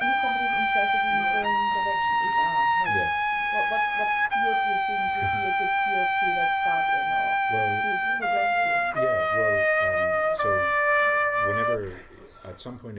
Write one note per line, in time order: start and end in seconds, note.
0.00 1.43 G5
1.44 2.85 A#5
2.85 4.28 G#5
4.30 8.21 G5
8.21 8.92 F5
8.95 10.37 D#5
10.37 11.80 D5